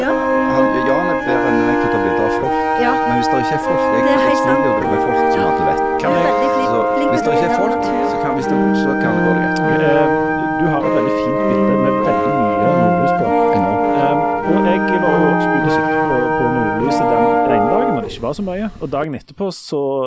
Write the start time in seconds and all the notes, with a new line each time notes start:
0.00 C4 D#4 C5 G#5
1.19 D4 F4 A#4
2.42 D#4 G5
3.60 C4 C5 G#5
4.81 A#3 G4 G5
6.02 G#3 C5 F5
7.20 A#3 D4 A#4
7.83 G#3
8.40 G3 D#4 G5
9.03 F3
9.62 D#3
10.80 G#3 C5 D#5
11.39 G3
12.02 G#3 F5
12.63 F3
13.22 A#3 D4 A#4
13.81 G#3
14.41 G3 D#4 G5
15.01 F3 G#4
15.62 D#3 A#4
16.82 A#3 D4 F5
17.41 G#4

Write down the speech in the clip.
Ja. han, Jan er bedre enn meg til å ta bilder av folk. Ja. Men hvis det ikke er folk Jeg, er jeg sliter jo med folk, som alle vet. Kan du er veldig flink, til å ta bilder er av natur. så kan, det, så kan det gå greit. Du har et veldig fint bilde med veldig mye nordlys på. Enormt. Um, og jeg var jo òg ute og kikket på, på nordlyset den ene dagen når det ikke var så mye. Og dagen etterpå så,